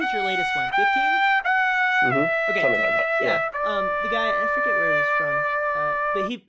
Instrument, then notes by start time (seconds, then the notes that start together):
trumpet
0.00 F#5
0.72 G5
1.44 F#5
2.11 E5
3.53 D5